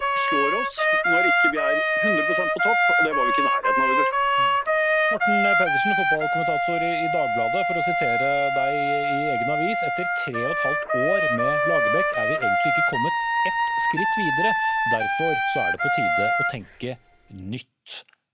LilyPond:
\new Staff \with { instrumentName = "trumpet" } { \time 4/4 \tempo 4 = 116 cis''4. dis''8 f''4 dis''4~ | dis''4 f''4 cis''4 c''4 | cis''4 dis''4 f''4 g''4 | f''1~ |
f''1 | d''4 dis''4 d''4. dis''8 | f''4 ais''2 a''4~ | a''4 g''4. f''4. | }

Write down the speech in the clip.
slår oss når ikke vi er 100% på topp, og det var vi ikke i nærheten av i går. Mm. Morten Pedersen, fotballkommentator i Dagbladet. For å sitere deg i egen avis. Etter tre og et halvt år med Lagerbäck er vi egentlig ikke kommet ett skritt videre. Derfor så er det på tide å tenke nytt.